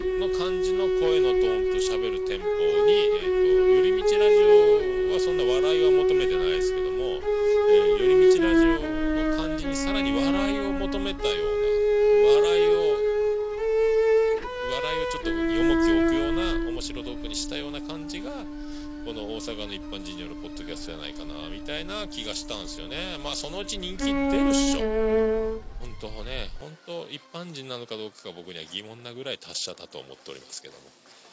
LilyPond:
\new Staff \with { instrumentName = "viola" } { \time 4/4 \tempo 4 = 75 fis'2. gis'4 | fis'4 gis'4 fis'2~ | fis'4 gis'4 fis'8 e'8 dis'4 | cis'2 gis'2~ |
gis'4 a'4 b'4 e'4~ | e'4 d'2.~ | d'1~ | d'2 cis'4 a4 | }